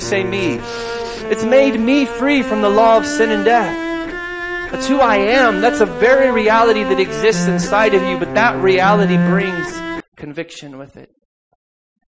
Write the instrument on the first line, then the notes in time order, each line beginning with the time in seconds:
cello
0.01 A#2
0.58 A#3
1.19 A3
1.78 A#3
2.36 C4
2.94 D4
3.50 E4
4.10 F4
4.70 C4
5.29 D4
5.86 B3
6.46 C4
7.06 A3
7.32 F3
7.65 C4
8.22 C3
8.83 F3
9.41 F4
9.71 E4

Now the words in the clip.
say me. It's made me free from the law of sin and death. That's who I am. That's a very reality that exists inside of you, but that reality brings conviction with it.